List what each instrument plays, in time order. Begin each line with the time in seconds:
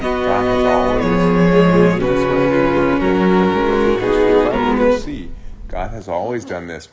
0.00 viola B3, cello B3, violin F#4 D#5
1.00 cello F3, violin G#4 C#5
1.51 viola G#3
1.99 cello C#3, viola C#4, violin F#4 B4
2.50 violin F4
2.99 cello F#3, violin F#4 A#4
3.54 cello G#3
3.99 cello B3, viola D#4, violin G#4
4.51 cello G#3, viola B3, violin A#4
4.77 violin B4